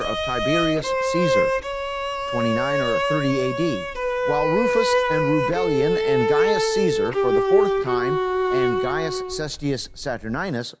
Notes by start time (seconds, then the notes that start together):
0.00 D#5
0.83 C5
1.61 C#5
3.94 B4
5.54 A4
7.13 G4
7.86 F#4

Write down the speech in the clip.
of Tiberius Caesar, 29 or 30 AD, while Rufus and Rubellion and Gaius Caesar for the fourth time and Gaius Cestius Saturninus